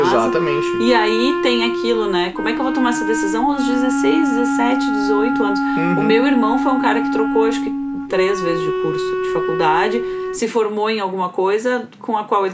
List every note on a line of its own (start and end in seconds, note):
0.00 2.31 F4
2.33 3.46 D#4
3.46 8.08 C#4
8.08 10.39 F#4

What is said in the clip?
Exatamente. E aí tem aquilo, né? Como é que eu vou tomar essa decisão aos 16, 17, 18 anos? Uhum. O meu irmão foi um cara que trocou, acho que três vezes de curso de faculdade, se formou em alguma coisa com a qual ele